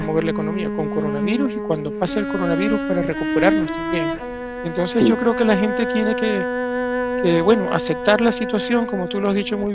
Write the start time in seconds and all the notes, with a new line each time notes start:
0.00 G#3
2.07 C#4
3.12 D#4
3.65 E4
4.19 B3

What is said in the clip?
mover la economía con coronavirus y cuando pase el coronavirus para recuperarnos también. Entonces yo creo que la gente tiene que, que, bueno, aceptar la situación, como tú lo has dicho muy